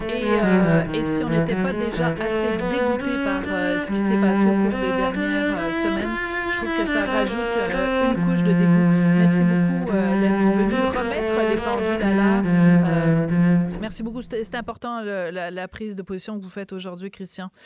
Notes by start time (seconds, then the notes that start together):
0.00 A3
0.22 G#3
0.42 F#3
0.63 E3
0.85 D#3
1.27 E3
1.50 F#3
1.70 G#3
1.96 E3
2.16 A3
2.59 B3
3.00 C#4
3.44 D4
3.87 G3
4.71 C4
5.14 D4
5.57 E4
6.02 F4
6.65 E4
6.86 D4
7.06 C4
7.27 A#3
7.72 C4
8.15 F3
9.88 G3
10.71 C4
10.96 A#3
11.15 A3
11.57 A#3
11.78 A3
12.01 G3
12.43 F3
12.85 E3
13.29 F3